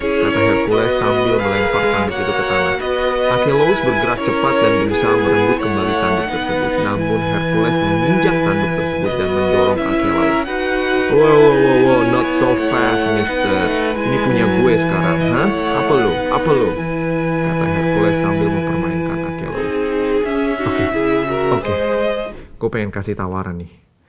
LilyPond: <<
  \new Staff \with { instrumentName = "violin" } { \time 4/4 \tempo 4 = 86 cis''4 dis''4 f''4 fis''4 | dis''4 gis''4 cis''4 gis''4 | fis''2 gis''2~ | gis''4 dis''4 e''4 fis''4 |
gis''2 fis''2 | gis''2 fis''2 | gis''1~ | gis''4 e''2 dis''4 | }
  \new Staff \with { instrumentName = "violin" } { \time 4/4 gis'8 ais'8 b'2 cis''4 | b'2 ais'4 gis'4 | cis''4 b'2.~ | b'2~ b'8 ais'8 b'4~ |
b'4 cis''2 b'4~ | b'4. cis''16 dis''16 cis''4 b'4~ | b'1 | gis'4. fis'8 gis'8 ais'8 c''4 | }
  \new Staff \with { instrumentName = "viola" } { \time 4/4 e'4 fis'4 gis'4 fis'4~ | fis'4 e'2.~ | e'4 dis'4 e'2~ | e'4 fis'4 e'4 fis'4 |
e'2. dis'4 | e'2. dis'4 | e'1 | dis'4 cis'8 dis'8 e'8 fis'8 gis'4 | }
  \new Staff \with { instrumentName = "cello" } { \time 4/4 cis'4 b4 ais8 gis8 ais4 | b4 e'4 cis'4 b4 | a4 b4 e2~ | e4 b4 cis'4 dis'4 |
e'8 dis'8 cis'8 b8 a4 b8 a8 | gis8 fis8 e4 a4 b4 | e1 | c'4 cis'4 cis4 gis4 | }
>>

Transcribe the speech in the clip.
kata Hercules sambil melempar tanduk itu ke tanah Akelos bergerak cepat dan berusaha merebut kembali tanduk tersebut. Namun Hercules menginjak tanduk tersebut dan mendorong Akelos. Wow, wow, wow, wow, not so fast, mister. Ini punya gue sekarang, hah? Apa lo? Apa lo? Kata Hercules sambil mempermainkan Achelos. Oke, okay, oke. Okay. Gue pengen kasih tawaran nih.